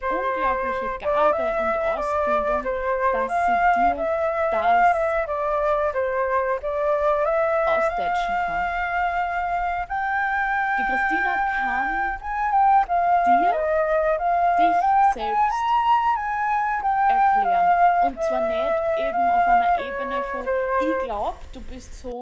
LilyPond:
\new Staff \with { instrumentName = "flute" } { \time 4/4 \tempo 4 = 91 c''4. d''8 e''4 d''4 | c''4 f''4 e''4 f''8 e''8 | d''4 c''4 d''4 e''4 | f''2. g''4~ |
g''2~ g''8 gis''8 g''8 f''8~ | f''8 dis''4 f''4 g''8 gis''8 ais''8~ | ais''8 gis''4 g''4 f''4 e''8~ | e''4 f''4 cis''4 c''4 | }